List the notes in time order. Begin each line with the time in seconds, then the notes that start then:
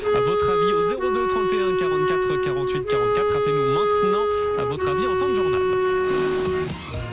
0.00 G#4
0.97 F#4
2.84 G#4
4.76 F#4